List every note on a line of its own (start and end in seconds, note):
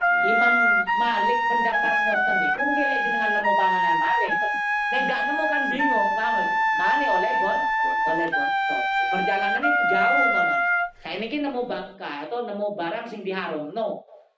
0.00 0.86 F5
0.86 1.72 A#5
1.72 2.14 G#5
2.14 2.56 F#5
2.57 3.43 G#5
3.43 4.28 A#5
4.28 5.77 G#5
5.77 8.31 A5
8.31 9.60 G5
9.62 10.90 F5